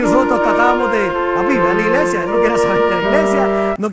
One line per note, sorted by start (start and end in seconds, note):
0.00 0.38 D4
0.00 3.01 F4
0.00 1.13 A#4
0.00 0.77 D5
0.39 0.75 D#4
0.75 1.50 F4
0.75 2.25 C5
1.13 2.26 A4
1.53 2.27 F3
2.25 3.00 A#3
2.25 3.76 A#4
2.25 3.00 D5
3.00 3.75 G3
3.00 3.76 G4
3.00 3.76 E5